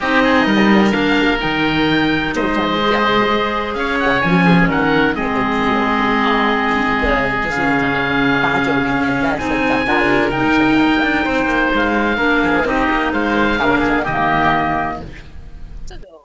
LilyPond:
<<
  \new Staff \with { instrumentName = "oboe" } { \time 4/4 \tempo 4 = 128 dis''2 f''4 g''4~ | g''4 dis''2. | f''8 fis''8 gis''4 fis''4 dis''4~ | dis''1 |
f''1 | gis''2 g''2~ | g''4 f''2 dis''4 | f''2 dis''2 | }
  \new Staff \with { instrumentName = "oboe" } { \time 4/4 g'8 gis'8 ais'2.~ | ais'4 c''2. | cis''4. gis'8 ais'4 gis'4~ | gis'1~ |
gis'1~ | gis'4 ais'2. | c''2 ais'8 gis'8 g'4 | c''4 ais'8 gis'8 g'2 | }
  \new Staff \with { instrumentName = "clarinet" } { \time 4/4 dis'2 d'4 dis'4~ | dis'2 gis'2~ | gis'4 cis'2 c'4~ | c'1 |
cis'1 | dis'4 f'4 dis'2~ | dis'2 d'4 dis'4~ | dis'4 d'4 ais2 | }
  \new Staff \with { instrumentName = "cello" } { \time 4/4 c'4 g4 ais4 dis4~ | dis4 gis2. | cis'4 f4 dis4 gis4~ | gis1 |
cis2. cis'4 | c'4 d'4 dis'4. d'8 | c'8 ais8 gis4 ais4 c'8 ais8 | gis4 ais4 dis2 | }
>>